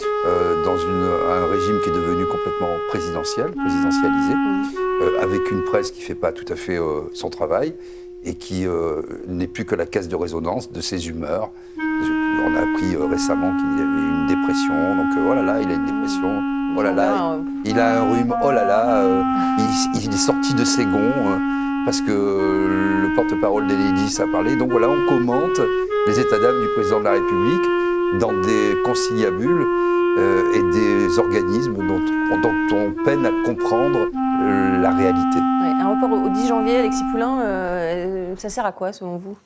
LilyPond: \new Staff \with { instrumentName = "clarinet" } { \time 4/4 \tempo 4 = 51 gis'2. cis'4 | fis'4 f'2.~ | f'2 dis'4 cis'4~ | cis'2. c'8 ais8 |
c'4 cis'2 dis'4 | cis'8 dis'8 f'8 fis'8 gis'4 f'4 | fis'4 f'2 dis'4 | e'8 f'8 c'2. | }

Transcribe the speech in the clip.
dans un régime qui est devenu complètement présidentiel, présidentialisé, mmh. avec une presse qui ne fait pas tout à fait son travail et qui n'est plus que la caisse de résonance de ses humeurs, on a appris euh, récemment qu'il avait une dépression. Donc voilà, euh, là, il a une mmh. dépression. Oh là, hein. il, a un rhume. Oh là là, euh, il, est sorti de ses gonds parce que le porte-parole d'Enedis a parlé. Donc voilà, on commente les états d'âme du président de la République dans des conciliabules et des organismes dont, dont on peine à comprendre la réalité. un report au 10 janvier, Alexis Poulain, euh, ça sert à quoi selon vous?